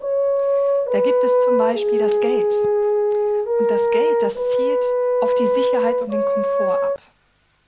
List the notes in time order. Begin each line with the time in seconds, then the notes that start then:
0.00 C#5
0.86 B4
1.72 G#4
3.45 A#4
4.35 B4
6.09 C#5